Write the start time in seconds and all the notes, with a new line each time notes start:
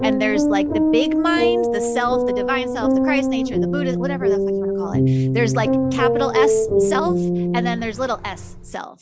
0.00 C4
0.33 D4
0.70 D#4
1.37 A#3
2.09 B3
2.81 C4
3.52 F3
4.20 G3
4.93 C3
5.64 C4
5.98 A#3
6.32 A3
6.69 G3
7.04 F3